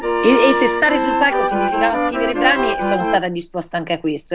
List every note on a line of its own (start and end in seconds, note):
0.00 0.85 A#3
0.00 0.83 F4
0.00 0.84 D5
0.00 0.85 A#5
0.83 1.27 C4
0.83 1.26 E4
0.83 1.26 C5
0.83 1.28 A5
1.28 1.49 B3
1.28 1.51 G4
1.28 1.50 D5
1.28 1.91 G5
1.49 1.71 G3
1.49 1.71 F4
1.49 1.70 B4
1.70 1.90 A3
1.70 1.91 E4
1.70 1.92 C5
1.90 2.11 B3
1.90 2.11 D4
1.90 2.12 D5
1.90 2.12 F5
2.11 2.33 C4
2.11 2.31 E4
2.11 2.33 G4
2.11 2.34 E5
2.31 2.53 D4
2.31 2.52 F4
2.31 2.76 C5
2.31 2.56 F5
2.53 2.74 E4
2.53 2.75 G4
2.53 3.17 G5
2.77 2.97 G3
2.77 2.97 F4
2.77 2.97 B4
2.97 3.17 A3
2.97 3.17 E4
2.97 3.17 C5